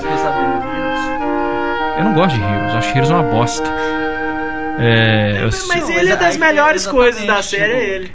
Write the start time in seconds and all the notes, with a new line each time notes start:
0.00 D#4 G4 A#4 G5
0.31 C#4 F4
0.58 C4 D#4 C5 G#5
1.18 D4 F4 A#4
1.78 D#4 G5
2.36 G#3 C5 F5
2.95 A#3 D4 A#4
3.52 D#3 D#4 G5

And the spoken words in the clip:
Você gostava dele no Heroes? Eu não gosto de Heroes. Acho Heroes uma bosta. É, mas, mas ele é das melhores coisas da série, é ele.